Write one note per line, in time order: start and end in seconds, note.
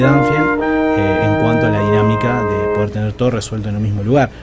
0.00 0.58 D4
0.00 0.58 F4
0.00 1.74 A#4
0.00 0.59 F5
0.58 1.15 D#4
0.58 2.90 D#4
0.58 1.75 G5
1.16 1.74 D#3
1.76 2.92 G#3
1.76 2.91 G#4
1.76 2.91 C5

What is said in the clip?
Danfield eh, en cuanto a la dinámica de poder tener todo resuelto en un mismo lugar.